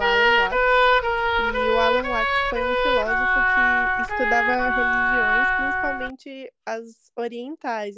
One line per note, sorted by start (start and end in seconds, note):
0.00 0.49 A#4
0.51 1.02 B4
1.02 1.53 A#4
1.53 2.03 B4
2.03 2.54 C#5
2.54 3.05 B4
3.06 4.07 F#4
4.08 4.57 G#4
4.57 6.09 F#4